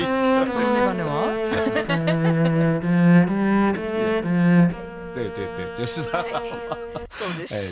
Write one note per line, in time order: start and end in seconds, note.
0.00 0.46 C4
0.46 0.91 B3
0.91 1.85 A3
1.87 2.81 E3
2.81 3.27 F3
3.27 3.74 G3
3.76 4.23 A3
4.23 4.70 F3
4.71 7.06 A#3